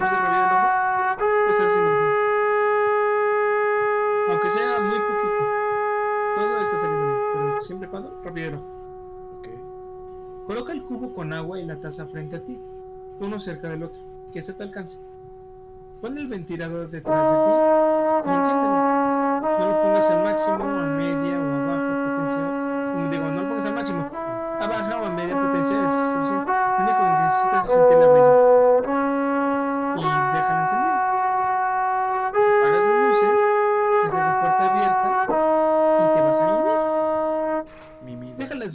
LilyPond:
\new Staff \with { instrumentName = "trombone" } { \time 4/4 \tempo 4 = 51 fis'4 gis'2.~ | gis'2~ gis'8 fis'4.~ | fis'1~ | fis'2~ fis'8 dis'4 cis'8~ |
cis'8 dis'4 cis'2~ cis'8~ | cis'8 e'4 cis'4 fis'4 b8~ | b8 cis'4 fis'2 gis'8~ | gis'4 fis'4 dis'2 | }